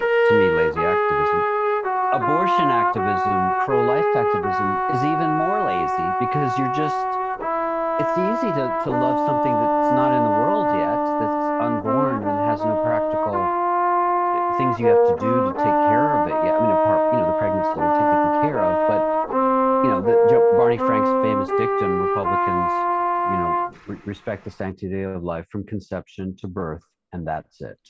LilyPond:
\new Staff \with { instrumentName = "trombone" } { \time 4/4 \tempo 4 = 81 ais'4 gis'4. fis'8 f'4 | fis'4 gis'4 fis'2~ | fis'2 e'2 | d'1 |
c'8 d'8 dis'4 f'2 | ais8 c'8 d'4 dis'2 | d'4 dis'4 c'4 ais4 | c'4 g'4 f'2 | }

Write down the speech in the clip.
to me lazy activism abortion activism, pro life activism is even more lazy because you're just, it's easy to, to love something that's not in the world yet, that's unborn and has no practical things you have to do to take care of it. Yeah. I mean, apart, you know, the pregnancy you're taking care of, but, you know, the Barney Frank's famous dictum Republicans, you know, re- respect the sanctity of life from conception to birth, and that's it